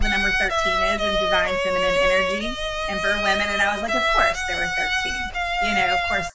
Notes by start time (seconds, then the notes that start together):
0.01 F#5
0.49 E5
0.97 D#5
1.46 C#5
2.40 D#5
3.88 E5
4.34 F#5
5.34 F5